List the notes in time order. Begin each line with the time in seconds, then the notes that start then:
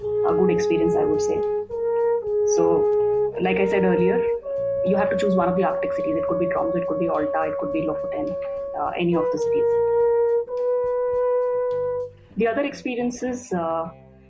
0.00 G#4
1.69 A#4
2.22 G#4
3.33 A#4
4.42 C#5
9.11 B4
9.37 A#4
10.47 B4